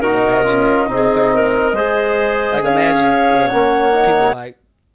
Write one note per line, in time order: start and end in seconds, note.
0.00 0.44 D#4
0.00 0.45 F#4
0.00 0.87 A#4
0.00 2.63 D#5
0.44 0.88 C#4
0.44 0.87 F4
0.87 1.72 C4
0.87 1.74 D#4
0.93 1.34 G#4
1.34 1.75 A#4
1.72 2.59 G#3
1.72 3.50 G#4
1.72 2.62 C5
2.62 3.49 C#4
2.62 4.33 C#5
2.62 3.47 F5
3.47 4.33 A#3
3.47 3.92 C#4
3.47 4.33 F#5
3.92 4.33 D#4